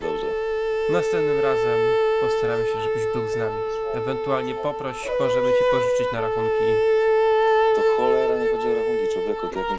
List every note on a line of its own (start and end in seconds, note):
0.01 5.05 A4
5.07 6.16 B4
6.16 9.52 A4
9.54 9.78 A#4